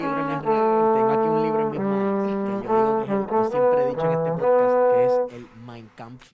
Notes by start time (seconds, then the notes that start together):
0.00 C#4
0.43 A3
1.76 G3
2.65 A3
3.06 G3
3.29 A3
3.50 B3
3.94 E3
4.40 B3